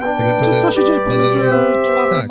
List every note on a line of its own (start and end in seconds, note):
0.00 0.37 B3
0.00 0.75 D4
0.00 1.50 B4
0.00 0.75 G5
0.39 0.73 A3
0.73 1.47 G3
0.73 2.21 G4
0.73 1.49 D5
1.48 1.85 C4
1.48 2.21 C5
1.48 2.21 E5
1.85 2.21 B3